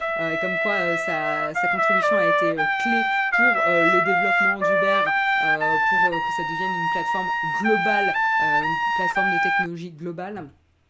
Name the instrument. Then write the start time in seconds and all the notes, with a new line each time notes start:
trumpet
0.00 E5
1.54 F5
1.77 E5
2.02 D5
2.57 G5
3.31 F5
3.54 E5
4.04 F5
4.60 D5
5.06 G5
5.60 A5
6.11 A#5
7.64 G5
8.14 A5
8.62 A#5
9.15 G5